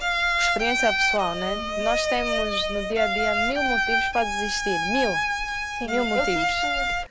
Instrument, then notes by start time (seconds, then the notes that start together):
violin
0.00 F5
0.59 G5
1.18 D#5
2.95 F5
3.55 G5
4.12 G#5
5.87 F5